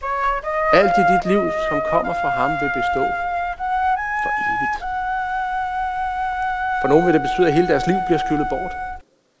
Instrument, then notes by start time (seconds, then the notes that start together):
flute
0.01 C#5
0.42 D#5
0.81 F5
1.22 D#5
2.03 F5
3.57 F#5
3.96 G#5
4.80 F#5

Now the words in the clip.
Alt i dit liv, som kommer fra ham, vil bestå for evigt. For nogen vil det betyde, at hele deres liv bliver skyllet bort.